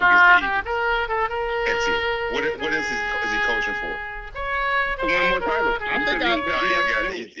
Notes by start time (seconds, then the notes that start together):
0.00 F4
0.40 G4
0.65 A#4
1.08 A4
1.29 A#4
2.58 G#4
4.34 C#5
4.97 C5
5.40 A#4
5.79 G#4
6.28 C#5